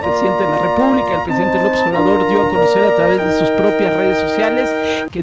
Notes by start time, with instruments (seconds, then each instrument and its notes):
0.00 tuba A#3, trombone F4, horn D5, trumpet A#5
1.27 tuba C4, trombone D#4, horn C5, trumpet A5
1.92 tuba D4, trombone F4, horn A#4, trumpet A#5
2.53 tuba A#3, trombone A#4, horn D5
3.16 tuba D#4, horn D#5, trumpet G5